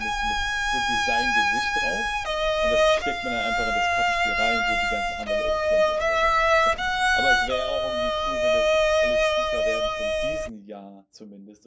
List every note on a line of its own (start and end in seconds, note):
0.00 2.25 G#5
2.25 3.00 D#5
3.00 5.25 F5
5.26 6.00 D#5
6.00 6.75 E5
6.77 7.49 F#5
7.49 10.49 D#5